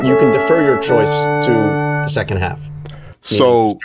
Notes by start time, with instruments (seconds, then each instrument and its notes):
0.00 tuba A3, trombone C#4, horn A4, trumpet E5
0.85 tuba D3, trombone D4, trumpet F#5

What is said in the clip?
you can defer your choice to the second half. So